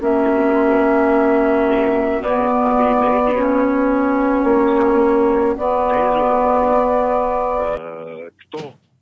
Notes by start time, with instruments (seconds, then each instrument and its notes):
0.00 bassoon A#3, clarinet C#4, oboe F#4, flute E5
2.22 bassoon B3, clarinet B3, flute D5
3.34 clarinet C#4, flute C#5
4.44 bassoon A#3
5.56 clarinet B3, bassoon B3, flute D5